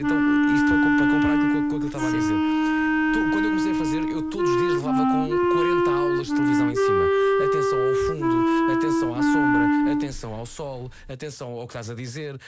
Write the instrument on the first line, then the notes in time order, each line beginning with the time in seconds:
clarinet
0.00 D4
1.95 D#4
4.35 F4
4.81 C4
5.27 F4
6.25 D4
6.72 G4
8.17 E4
9.13 D4